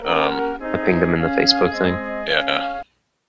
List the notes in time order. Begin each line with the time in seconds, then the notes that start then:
0.00 A#3 C#4 A#4 F#5
0.59 C4 D#4 G#4 D#5
1.17 C#4 F5
1.70 G#3 C4 D#5
2.25 C#4 F5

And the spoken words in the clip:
Um, I pinged him in the Facebook thing. yeah.